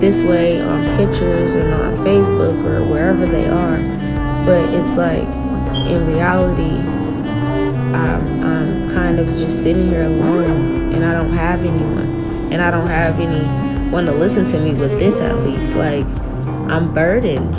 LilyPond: \new Staff \with { instrumentName = "viola" } { \time 4/4 \tempo 4 = 120 e'4 d'4 a'2 | g'4 e'2. | d'2 cis'2~ | cis'2~ cis'8 d'4 b8~ |
b8 e'2.~ e'8~ | e'1~ | e'2 cis'2 | b4. ais16 gis16 ais4 dis'4 | }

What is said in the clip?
this way on pictures and on Facebook or wherever they are, but it's like in reality, I'm I'm kind of just sitting here alone, and I don't have anyone, and I don't have anyone to listen to me with this at least, like. I'm burdened.